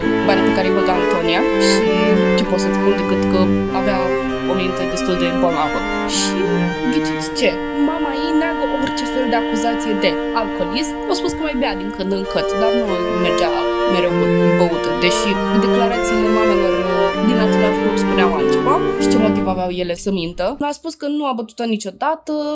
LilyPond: <<
  \new Staff \with { instrumentName = "violin" } { \time 4/4 \tempo 4 = 98 a'4. b'8 c''4 d''8 c''8 | b'2 c''4 dis''4~ | dis''4 f''4 g''2 | f''1~ |
f''1 | d''4 dis''4 d''4 c''4 | d''4 dis''4 f''8 e''8 d''4~ | d''8 c''8 ais'4 a'8 g'4. | }
  \new Staff \with { instrumentName = "violin" } { \time 4/4 e'4 fis'8 gis'8 a'2 | g'1~ | g'4 ais'2.~ | ais'1~ |
ais'1~ | ais'4 c''4 ais'4 a'4 | ais'2 c''4. ais'8 | a'4. g'8 fis'4 d'4 | }
  \new Staff \with { instrumentName = "viola" } { \time 4/4 cis'4 d'4 e'4 d'4~ | d'2 c'2~ | c'4 d'2 dis'4 | d'1~ |
d'1 | g'4 f'2.~ | f'4 g'4 f'4. g'8 | d'2 c'8 ais4. | }
  \new Staff \with { instrumentName = "cello" } { \time 4/4 a,4 a4. g8 fis4 | g4 g,4 c2 | c'4 ais8 gis8 g8 f8 dis4 | ais1~ |
ais1~ | ais4 a4 ais4 f4 | ais8 a8 g4 a4 ais4 | fis4 g4 d4 g,4 | }
>>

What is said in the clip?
banii pe care îi băga Antonia și ce pot să-ți spun decât că avea o minte destul de bolnavă. Și ghiciți ce? Mama ei neagă orice fel de acuzație de alcoolism. O spus că mai bea din când în când, dar nu mergea mereu bă- băută, deși declarațiile mamelor uh, din același club spuneau altceva și ce motiv aveau ele să mintă. A spus că nu a bătut-o niciodată